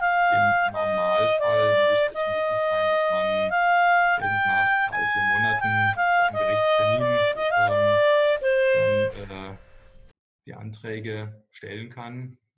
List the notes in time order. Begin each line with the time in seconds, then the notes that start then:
0.00 F5
0.73 D#5
1.39 D5
2.14 D#5
3.50 F5
4.20 G5
4.91 G#5
5.60 G5
5.95 F5
6.33 D#5
6.99 D5
7.35 D#5
7.51 F5
7.68 D5
8.41 C5